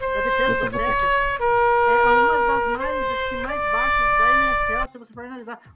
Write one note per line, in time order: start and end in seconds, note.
0.00 0.70 C5
0.71 1.39 C#5
1.39 2.78 A#4
2.78 3.47 C5
3.47 4.86 D5